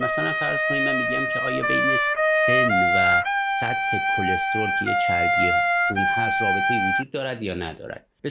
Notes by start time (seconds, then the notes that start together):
0.00 D#5
1.61 D5
2.15 D#5
2.69 F5
3.24 G5
4.85 F5
5.95 G5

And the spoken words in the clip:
مثلا فرض کنیم من میگم که آیا بین سن و سطح کلسترول که یه چربی خون هست رابطه وجود دارد یا ندارد؟ به